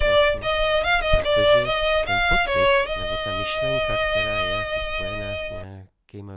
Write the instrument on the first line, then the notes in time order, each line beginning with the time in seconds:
violin
0.00 D5
0.42 D#5
0.83 F5
1.01 D#5
1.24 D5
1.64 D#5
2.06 F5
2.46 C#5
2.86 D#5